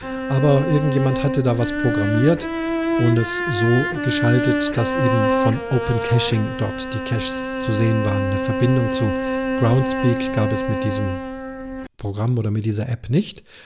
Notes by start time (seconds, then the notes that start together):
0.01 C4
1.59 D4
2.41 E4
3.16 F4
3.94 D4
4.75 C4
5.53 A#3
6.33 C4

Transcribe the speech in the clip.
aber irgendjemand hatte da was programmiert und es so geschaltet, dass eben von Open Caching dort die Caches zu sehen waren. Eine Verbindung zu Groundspeak gab es mit diesem Programm oder mit dieser App nicht.